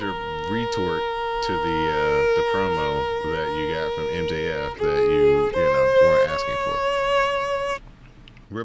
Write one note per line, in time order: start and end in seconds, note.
0.00 4.75 A#4
4.78 5.53 G#4
5.53 6.27 C5
6.27 7.78 C#5